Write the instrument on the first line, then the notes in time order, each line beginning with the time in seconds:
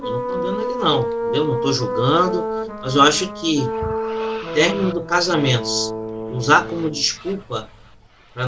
bassoon
0.00 B3
0.89 A#3
1.76 B3
2.21 A3
2.67 G#3
3.55 A3
4.41 E3
5.28 A2